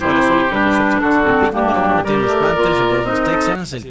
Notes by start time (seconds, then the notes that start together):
0.00 C3 E4 G4 C5
0.51 G3 D4 B4
1.00 D3 F#4 A4
1.24 C4
1.51 G2 A#3 D4 G4
2.04 G3 G4 A#4 D5
2.27 A3
2.55 A#3 F4
3.03 C4 D#4 D#5
3.31 A4